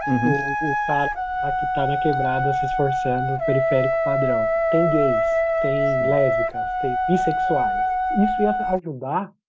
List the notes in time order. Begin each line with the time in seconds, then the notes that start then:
0.00 G#5
1.14 F#5
3.39 E5
6.51 F#5